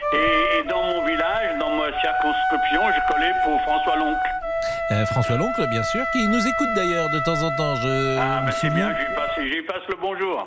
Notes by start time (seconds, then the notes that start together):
0.01 D5
0.65 E5
1.89 F#5
4.41 E5